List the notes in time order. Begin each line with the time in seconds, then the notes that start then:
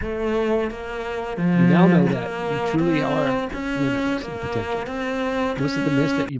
0.01 A3
0.70 A#3
1.37 F3
2.12 A#3
2.79 C4
3.53 C#4
4.21 A#3
4.86 C4
5.58 C#4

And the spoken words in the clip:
You now know that you truly are limitless in potential. Most of the myths that you